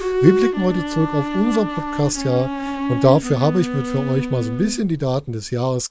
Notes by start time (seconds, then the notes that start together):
0.00 F#4
0.52 D4
2.14 C#4
3.22 B3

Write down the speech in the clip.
Wir blicken heute zurück auf unser Podcast-Jahr und dafür habe ich mit für euch mal so ein bisschen die Daten des Jahres